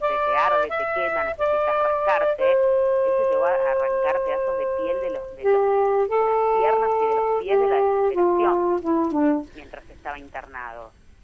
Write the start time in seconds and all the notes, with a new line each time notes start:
0.00 D5
0.68 E5
1.37 D5
2.37 C5
5.41 G4
6.08 A4
7.45 G4
8.12 F4
8.81 E4
9.11 D4